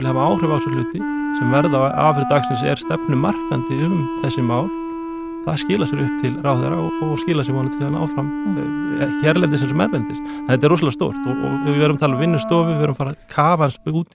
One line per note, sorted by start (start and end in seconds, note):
0.00 0.92 E4
0.95 1.84 D4
1.84 2.76 B3
2.80 5.55 E4
5.55 6.44 D4
6.44 7.37 E4
7.40 11.06 D4
11.06 11.99 C#4
12.03 12.95 A3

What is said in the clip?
vilja hafa áhrif á þessu hluti sem verða á afrið dagsins er stefnu markandi um þessi mál það skila sér upp til ráðara og, og skila sér vonandi til hann áfram mm. hérlendis eins og merlendis. En þetta er rosalega stort og, og við verum að tala um vinnustofu, við verum að fara að kafa hans út